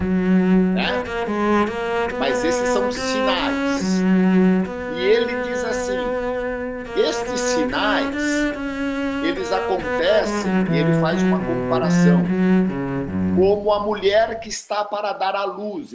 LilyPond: \new Staff \with { instrumentName = "cello" } { \time 4/4 \tempo 4 = 142 fis2 b8 ais8 gis4 | ais4 b2 c'4 | cis'4 fis2 b4~ | b1~ |
b16 ais4 b4 cis'4 d'8.~ | d'16 cis'2 ais4 b8 ais16~ | ais16 gis8 fis8 e4 fis8. b,4 | f4 fis4 cis4 fis,4 | }